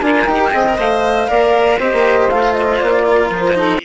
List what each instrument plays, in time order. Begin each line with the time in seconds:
0.00 bassoon D4, cello F4, saxophone A#4, flute G#5
0.25 bassoon D#4, cello G4, flute G5
0.51 bassoon C4, cello G#4, saxophone D#5
0.67 cello A#4
0.78 bassoon A3, cello C5, flute F5
1.27 bassoon A#3, cello A#4, saxophone D5
1.78 bassoon C4, cello G4, saxophone C5, flute D#5
1.92 bassoon A#3
2.29 bassoon A3, cello F4, flute F5
2.53 flute D#5
2.78 bassoon A#3, flute D5
3.04 saxophone A#4
3.30 bassoon F3, flute C5
3.53 cello D#4, saxophone A4